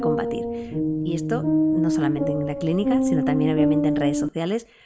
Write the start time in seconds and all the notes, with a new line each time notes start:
0.00 A#3
0.71 D#3
1.43 D#4
2.17 C#4
2.83 C4
3.56 D4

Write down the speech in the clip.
combatir. Y esto no solamente en la clínica, sino también obviamente en redes sociales.